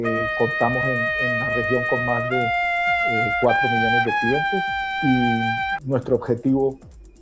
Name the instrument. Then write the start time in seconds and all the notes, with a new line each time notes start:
trumpet
0.04 D#5
2.30 F5
3.48 G5
4.06 G#5
4.33 G5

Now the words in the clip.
contamos en, en, la región con más de 4 millones de clientes y nuestro objetivo